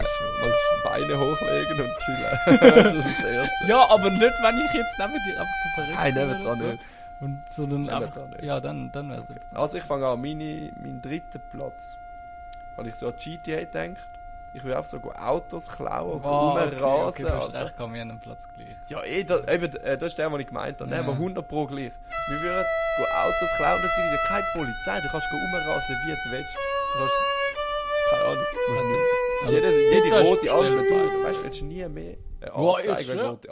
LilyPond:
\new Staff \with { instrumentName = "violin" } { \time 4/4 \tempo 4 = 61 d''4 dis''4 f''4 g''4 | f''4 g''2 f''4~ | f''1~ | f''1~ |
f''1~ | f''2~ f''8 e''4.~ | e''4 fis''2 cis''4 | d''4 b'4 a'4 g'4 | }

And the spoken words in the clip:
das ist schon- Mal schon- Beine hochlegen und chillen. das ist das Erste. Ja, aber nicht, wenn ich jetzt neben dir einfach so verrückt Nein, bin nebendran oder so. nicht. Und sondern Nebendran einfach, nicht. ja, dann, dann wäre es Okay. Also ich fange an, meine, mein dritter Platz. Habe ich so an GTA gedacht. Ich will einfach so Autos klauen und Oh, okay, rumrasen. okay, du hast recht, komm, wir haben einen Platz gleich. ja, eh, das, eben, äh, das ist der, den ich gemeint habe. Ja. Nehmen wir 100 pro gleich. Wir würden Autos klauen und es gibt wieder keine Polizei. Du kannst rumrasen, wie du willst. Du kannst, keine Ahnung, musst nicht. also jede jede rote Ampel, du, weißt willst nie mehr äh, Wow, anzeigen, ist rote